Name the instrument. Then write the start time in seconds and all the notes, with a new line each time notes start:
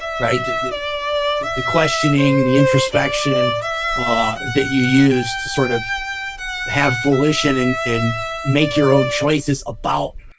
violin
0.00 E5
0.71 D5
1.43 E5
2.17 C5
2.92 D5
3.62 E5
4.36 F#5
5.10 G5
6.38 F#5
7.11 E5
8.58 D5